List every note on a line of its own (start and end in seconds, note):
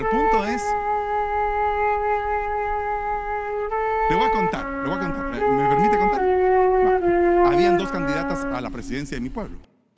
0.00 0.41 A4
0.42 3.70 G#4
3.70 4.52 A4
4.54 5.36 C#4
5.37 6.16 G#4
6.16 6.98 F#4
7.00 7.80 F4
7.80 8.62 C#4